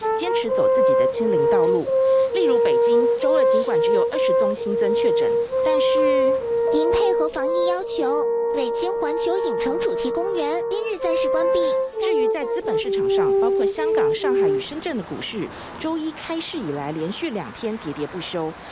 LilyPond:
\new Staff \with { instrumentName = "horn" } { \time 4/4 \tempo 4 = 131 a'8 ais'8 c''4. ais'4. | c''4 ais'2 c''4 | ais'4 c''4 ais'2 | c''2 ais'2 |
c''4 ais'2.~ | ais'1 | c''2 a'4 ais'8 a'8 | g'2 a'4 g'4 | }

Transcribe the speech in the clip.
坚持走自己的清零道路，例如北京周二尽管只有二十宗新增确诊，但是因配合防疫要求，北京环球影城主题公园今日暂时关闭。至于在资本市场上，包括香港、上海与深圳的股市，周一开市以来连续两天跌跌不休，